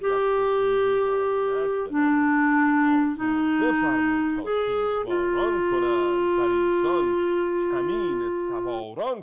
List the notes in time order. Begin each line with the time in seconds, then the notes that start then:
0.00 G4
1.89 D4
3.16 D#4
4.42 G#4
5.06 F4